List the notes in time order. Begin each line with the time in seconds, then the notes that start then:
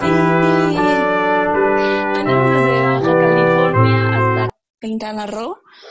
0.00 E3 E4 G4 B4
0.75 F#3 D4 A4 D5
1.53 G3 B4
1.89 G4
2.24 C3 C4 E5
3.00 E3 B3 D5
3.72 A2 C4 C5
4.13 F#4